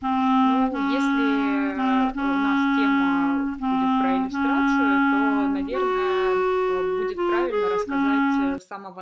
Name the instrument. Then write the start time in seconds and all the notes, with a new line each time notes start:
clarinet
0.02 C4
0.71 C#4
1.75 C4
2.14 C#4
3.59 C4
4.30 C#4
5.70 F#4
7.14 F4
7.49 G#4
7.85 C#4